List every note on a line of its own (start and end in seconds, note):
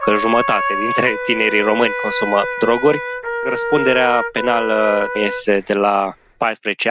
0.00 1.05 C#5
1.05 3.23 B4
3.23 4.32 A#4
4.35 5.44 B4